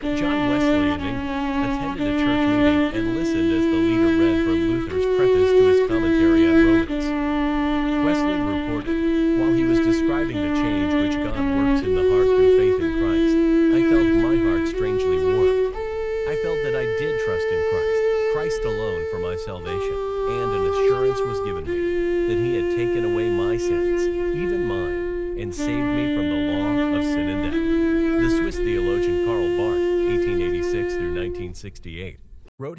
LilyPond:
\new Staff \with { instrumentName = "viola" } { \time 4/4 \tempo 4 = 61 d'4 cis'4 d'4 e'4~ | e'4 fis'4 e'4 d'4~ | d'4 e'4. d'4 cis'8 | fis'4 e'2 fis'4 |
a'1 | g'2 f'2~ | f'2 d'2 | e'4 f'2. | }